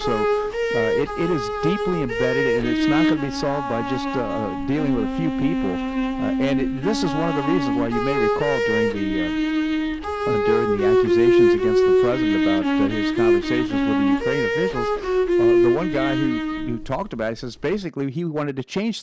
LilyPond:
\new Staff \with { instrumentName = "viola" } { \time 4/4 \tempo 4 = 114 gis'4 ais'4 gis'2 | ais'4 dis'4 cis'2~ | cis'4 c'2.~ | c'4 cis'2 gis'4 |
ais'4 dis'2 gis'4~ | gis'8 fis'8 f'4 fis'4 dis'4 | cis'8 dis'8 f'8 dis'8 cis'4 ais'4 | gis'8 fis'8 f'4 dis'2 | }